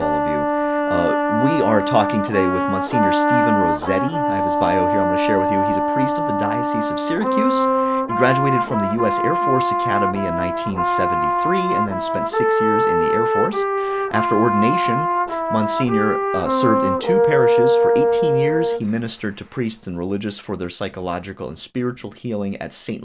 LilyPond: \new Staff \with { instrumentName = "trombone" } { \time 4/4 \tempo 4 = 102 d'1 | cis'4 d'4. cis'8 d'4~ | d'1~ | d'16 c'4. f'4 e'8 f'8.~ |
f'4~ f'16 e'4 f'4.~ f'16~ | f'16 e'8. a'2 g'4 | f'2 e'4 g'4 | c'4 ais2. | }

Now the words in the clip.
all of you. Uh, we are talking today with Monsignor Stephen Rossetti. I have his bio here I'm going to share with you. He's a priest of the Diocese of Syracuse. He graduated from the U.S. Air Force Academy in 1973 and then spent six years in the Air Force. After ordination, Monsignor uh, served in two parishes for 18 years. He ministered to priests and religious for their psychological and spiritual healing at St.